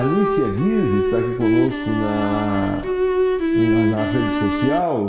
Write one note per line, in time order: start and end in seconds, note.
0.00 0.57 G4
0.58 1.40 F#4
1.40 1.69 E4
1.70 2.83 D4
2.83 3.39 F#4
3.39 3.96 E4
3.97 4.81 D4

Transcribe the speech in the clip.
Anícia Guise está aqui conosco na, na, na rede social,